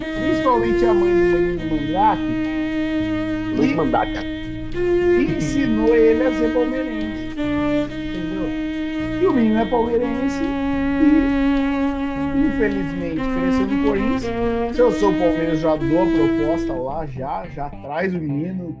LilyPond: \new Staff \with { instrumentName = "viola" } { \time 4/4 \tempo 4 = 114 dis'4 f'2 dis'4~ | dis'1~ | dis'4 f'4 dis'2~ | dis'2 d'4 dis'4~ |
dis'2. cis'4~ | cis'1~ | cis'4 c'4 cis'8 c'8 ais4 | dis'2 e'2 | }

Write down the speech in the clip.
Principalmente a mãe do menino Mandrake, Luiz Mandaca. e ensinou ele a ser palmeirense. Entendeu? E o menino é palmeirense e, infelizmente, cresceu no Corinthians. Se eu sou o Palmeiras, já dou a proposta lá, já, já traz o menino